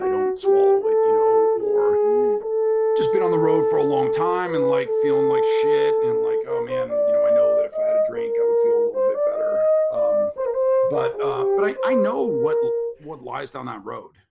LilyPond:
\new Staff \with { instrumentName = "horn" } { \time 4/4 \tempo 4 = 148 fis'4 g'4 a'2 | gis'2 a'2~ | a'2. b'4 | a'1 |
ais'8 c''8 d''2 dis''4 | ais'2 c''8 d''8 dis''4~ | dis''8 d''4 c''16 ais'16 c''4 ais'8 gis'8 | g'4 c''4 ais'2 | }